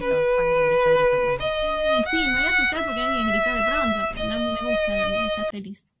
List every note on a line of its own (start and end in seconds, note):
0.00 1.38 B4
1.39 2.05 D#5
2.05 2.74 F#5
2.75 4.13 E5
4.16 5.50 D#5